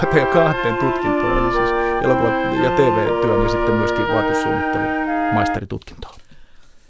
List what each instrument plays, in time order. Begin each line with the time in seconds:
0.00 bassoon E4, clarinet G4, oboe C5, flute G5
0.51 bassoon F4, clarinet F4, flute A5
0.77 bassoon E4
1.02 bassoon D4, oboe D5
1.25 bassoon C4
1.51 bassoon A#3, flute G5
2.03 bassoon C4, clarinet E4, oboe C5
2.54 bassoon F3, clarinet F4, flute A5
3.03 bassoon A#3, oboe A#4, flute D5
3.53 bassoon A#2
4.06 bassoon D#3, clarinet D#4, flute G5
4.59 bassoon D#4
5.06 oboe G#4, flute F5